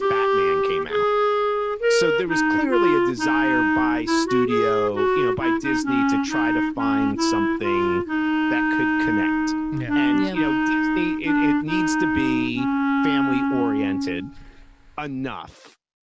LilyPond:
\new Staff \with { instrumentName = "clarinet" } { \time 4/4 \tempo 4 = 134 g'2 gis'2 | ais'4 dis'4 f'4 dis'4~ | dis'4 e'8 fis'8 gis'4 fis'4 | e'8 dis'8 cis'4 dis'4 cis'4 |
e'4 f'4 dis'2~ | dis'2 d'4 dis'4~ | dis'4 d'4 dis'2 | cis'1 | }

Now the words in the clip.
Batman came out. So there was clearly a desire by studio, you know, by Disney to try to find something that could connect. Yeah. And Yeah. you know, Disney it, it needs to be family oriented enough.